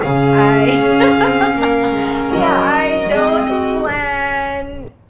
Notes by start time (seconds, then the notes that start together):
0.00 C#3 C#4 G#4 F5
0.80 C#4
1.19 C4
1.55 A#3 A#4
1.92 G#3
2.32 F#3 D#5
3.09 G#3 C4 G#4
3.50 F#4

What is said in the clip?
I yeah I don't plan